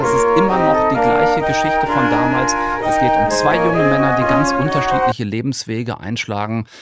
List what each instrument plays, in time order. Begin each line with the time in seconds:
0.00 double bass A#3, trombone F4, flute A#4 C#5
0.48 double bass C4, trombone D#4, flute G4 D#5
0.73 flute A4
0.94 double bass A#3, trombone D4, flute A#4 F5
1.39 trombone D#4, double bass D#4, flute G5
1.86 double bass D4, trombone F4, flute G#5
2.12 trombone D#4
2.33 trombone F4
2.81 trombone D#4, double bass D#4, flute G5
3.26 double bass G#3, flute C5 G#5
3.51 double bass A#3, flute C#5
3.73 double bass C4, trombone G#4, flute D#5
3.98 trombone F#4
4.20 double bass C#4, trombone F4
4.44 flute C#5
4.64 double bass D#4, trombone F#4, flute F#5
4.91 flute C5